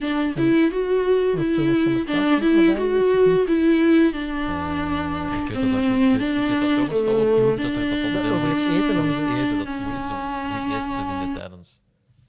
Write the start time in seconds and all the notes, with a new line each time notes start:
0.00 D4
0.37 E4
0.71 F#4
1.37 E4
2.07 D4
2.41 E4
2.76 F#4
3.47 E4
4.12 D4
5.53 C4
6.19 D4
6.91 A3
7.58 D4
9.65 C#4